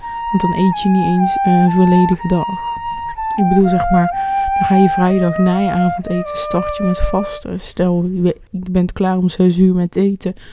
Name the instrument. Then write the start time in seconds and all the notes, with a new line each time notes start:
flute
0.00 A#5
0.72 G#5
1.18 G5
1.66 A5
2.18 A#5
3.15 A5
3.37 G5
3.63 F5
4.11 G5
5.06 D#5
5.52 F5
6.03 D#5
6.24 D5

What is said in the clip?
Want dan eet je niet eens een volledige dag. Ik bedoel, zeg maar, dan ga je vrijdag na je avondeten, start je met vasten. Stel, je bent klaar om 6 uur met eten.